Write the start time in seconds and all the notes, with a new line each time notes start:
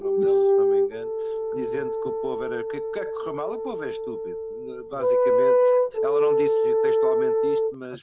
0.00 G4
0.90 A4
4.99 B4
5.93 A4